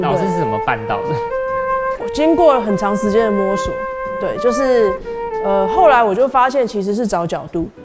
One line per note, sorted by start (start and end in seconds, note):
0.00 0.67 A4
0.68 1.30 A#4
1.30 1.96 C5
1.99 2.66 A#4
2.67 4.34 C5
4.34 4.64 D5
4.64 4.98 C5
5.04 5.30 A#4
5.30 5.96 A4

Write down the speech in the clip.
老师是怎么办到的？我经过了很长时间的摸索，对，就是呃，后来我就发现其实是找角度，